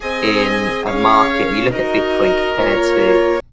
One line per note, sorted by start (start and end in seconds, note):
0.00 0.85 C4
0.00 1.71 G#4
0.00 0.86 D#5
0.00 0.85 G#5
0.85 1.69 C#4
0.85 1.71 C#5
0.85 1.71 F5
1.69 2.54 D#4
1.69 2.57 F#4
1.69 3.40 A#4
1.69 2.59 D#5
2.55 3.40 A#3
2.55 3.40 F4
2.55 3.40 C#5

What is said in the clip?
in a market, and you look at Bitcoin compared to